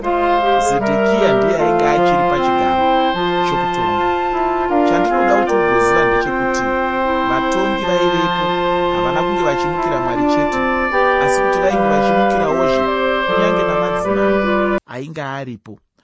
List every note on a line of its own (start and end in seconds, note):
0.00 0.78 G#3
0.00 0.41 F4
0.00 0.80 C5
0.00 0.80 F5
0.41 0.61 G4
0.61 0.80 G#4
0.78 1.56 G3
0.78 1.18 A#4
0.78 1.58 A#4
0.78 1.58 E5
1.18 1.56 G4
1.56 1.95 A3
1.56 2.73 F4
1.56 4.69 C5
1.56 2.36 F5
1.95 2.34 F3
2.35 3.13 C4
2.35 3.14 G5
2.75 3.14 E4
3.14 3.92 F3
3.14 7.04 F4
3.14 4.70 A5
3.92 4.31 F4
4.31 4.69 E4
4.69 5.08 D4
4.69 5.08 A#4
4.69 5.46 F5
5.09 5.48 C4
5.09 5.46 G#4
5.46 6.25 A#3
5.46 6.24 D5
5.46 7.80 G5
6.25 7.80 C4
6.25 10.14 C5
7.04 7.82 E4
7.81 9.35 F3
7.81 10.91 F4
7.81 10.92 A5
9.35 9.74 F4
9.76 10.13 E4
10.13 10.50 D4
10.13 11.71 D5
10.50 10.89 C4
10.90 11.68 B3
10.90 13.25 G4
10.90 11.69 G5
11.69 12.47 G3
11.69 12.46 B4
11.69 12.47 F5
12.46 13.25 C4
12.46 14.02 C5
12.46 12.86 E5
12.86 14.78 D5
13.26 14.05 F3
13.26 14.04 A4
14.03 14.78 G3
14.03 14.42 G4
14.03 14.78 B4
14.42 14.78 F4